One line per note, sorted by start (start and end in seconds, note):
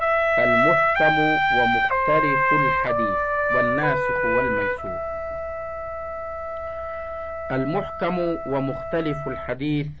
0.00 0.95 E5
0.95 1.90 G5
1.90 2.85 C5
2.87 3.82 D5
3.82 4.77 B4
4.77 9.51 E5